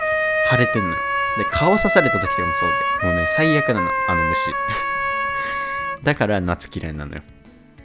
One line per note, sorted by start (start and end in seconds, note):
0.00 0.75 D#5
0.75 1.50 C#5
1.51 2.24 E5
2.24 2.99 C#5
2.99 3.74 D#5
3.76 4.51 C5
4.51 6.01 C#5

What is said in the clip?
腫れてんのよ。で顔刺された時とかもそうでもうね最悪なのあの虫。だから夏嫌いなのよ。